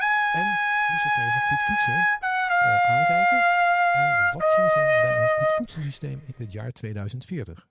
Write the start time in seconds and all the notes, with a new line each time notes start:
0.00 G#5
2.21 F#5
2.49 F5
4.39 D#5